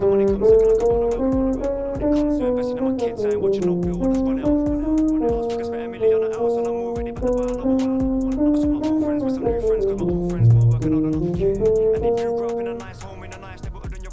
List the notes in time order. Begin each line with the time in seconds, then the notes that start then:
0.00 G3
0.40 A3
0.79 A#3
1.17 C4
1.60 C#4
2.01 D4
2.39 B3
2.79 C4
2.98 A#3
3.16 G#3
3.40 G3
3.59 F3
3.99 C4
4.42 D4
4.82 D#4
5.20 A#3
5.99 A3
6.37 A#3
7.21 B3
7.62 C4
8.37 D4
8.80 D#4
9.01 D4
9.19 C4
9.43 A#3
9.61 A3
9.78 G3
10.00 F3
10.37 A#2
10.81 D#3
11.19 F3
11.39 G3
11.59 A3
12.01 A#3